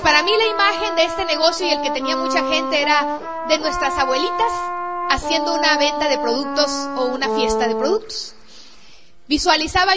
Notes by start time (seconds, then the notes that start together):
0.00 F4
0.41 E4
1.60 D4
1.98 C4
2.80 D4
3.21 E4
3.62 F4
5.21 D4
6.40 C#4
7.20 A3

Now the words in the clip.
para mí la imagen de este negocio y el que tenía mucha gente era de nuestras abuelitas haciendo una venta de productos o una fiesta de productos. Visualizaba